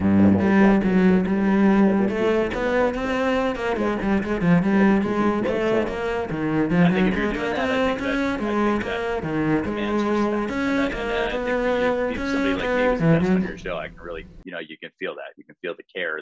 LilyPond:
\new Staff \with { instrumentName = "cello" } { \time 4/4 \tempo 4 = 143 g,4 g4 fis4 g4~ | g4 a4 b4 c'4~ | c'8 ais8 gis8 g8 gis8 f8 g4 | gis4 a4 ais4 dis4 |
f8 fis8 gis8 ais8 c'4 cis'4 | gis4 ais4 dis4 gis4~ | gis4 cis'4 ais4 b4~ | b4 cis'4 b4 e8 fis8 | }